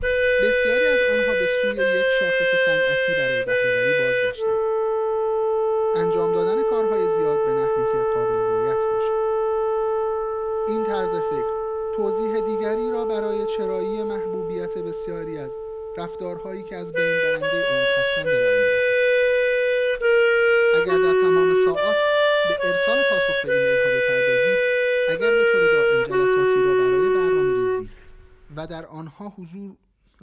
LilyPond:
\new Staff \with { instrumentName = "clarinet" } { \time 4/4 \tempo 4 = 69 b'2 c''2 | b'4 a'2.~ | a'1~ | a'1~ |
a'2.~ a'8 b'8 | cis''4 b'2 ais'4 | fis'4 d''4 cis''4 b'4~ | b'4 ais'4 fis'2 | }